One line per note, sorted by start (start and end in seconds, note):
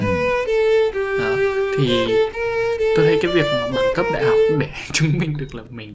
0.00 0.45 B4
0.45 0.92 A4
0.93 1.86 G4
1.86 2.07 C5
2.07 2.30 A4
2.33 2.78 A#4
2.78 3.25 A4
3.25 3.71 D5
3.72 3.95 C5
3.96 4.19 A#4
4.19 4.66 A4